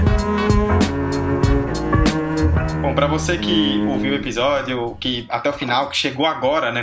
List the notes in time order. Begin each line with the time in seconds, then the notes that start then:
0.00 G#3
0.82 C#3
1.71 D#3
2.53 D#2
3.37 G#2